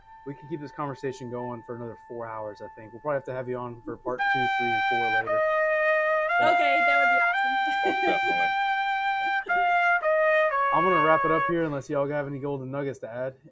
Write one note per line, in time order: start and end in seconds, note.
0.00 4.18 A5
4.18 5.23 G5
5.26 6.28 D#5
6.28 7.33 F5
7.33 9.44 G5
9.48 10.00 F5
10.01 10.50 D#5
10.50 11.56 C#5